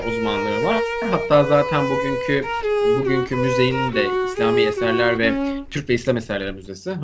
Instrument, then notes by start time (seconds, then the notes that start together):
violin
0.00 A#4
1.31 B4
2.42 A#4
2.63 G#4
3.05 F#4
3.31 B4
3.70 A#4
3.92 F#4
4.35 G#4
4.76 F#4
5.21 C#4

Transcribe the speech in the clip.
uzmanlığı var. Hatta zaten bugünkü bugünkü müzeyin de İslami eserler ve Türk ve İslam eserleri müzesi.